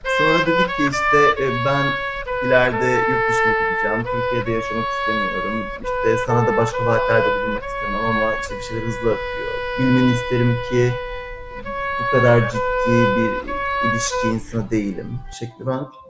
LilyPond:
\new Staff \with { instrumentName = "oboe" } { \time 4/4 \tempo 4 = 134 c''4 b'8 cis''8 d''4 cis''4~ | cis''4 b'4 a'2~ | a'4 b'4 cis''2~ | cis''4 b'4 a'4 b'4~ |
b'4 cis''2 b'4~ | b'1~ | b'2 cis''2 | b'2 cis''4. b'8 | }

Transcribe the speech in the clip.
Sonra dedik ki işte e, ben ileride yurt dışına gideceğim. Türkiye'de yaşamak istemiyorum. İşte sana da başka vaatlerde bulunmak istemem ama işte bir şeyler hızlı akıyor. Bilmeni isterim ki bu kadar ciddi bir ilişki insanı değilim. Şekli ben